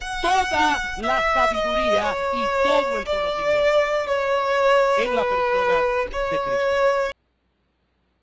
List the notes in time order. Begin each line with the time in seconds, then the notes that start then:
0.00 F#5
1.02 E5
1.53 D#5
2.03 C#5
3.05 D5
4.06 C#5
5.05 B4
6.12 C#5